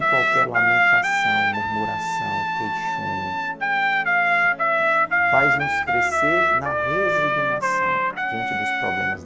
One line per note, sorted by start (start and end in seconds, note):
0.00 0.50 E5
0.54 1.03 F5
1.03 1.53 G5
1.53 3.56 A5
3.60 4.05 G5
4.05 4.56 F5
4.58 5.09 E5
5.10 5.59 F5
5.59 5.85 G5
5.86 6.11 F5
6.11 6.62 E5
6.64 7.61 D5
7.61 8.11 C5
8.16 9.18 F#5